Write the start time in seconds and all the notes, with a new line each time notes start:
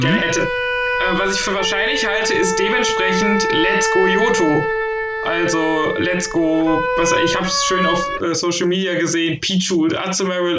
0.00 B4
1.57 A4
6.65 B4
7.42 C#5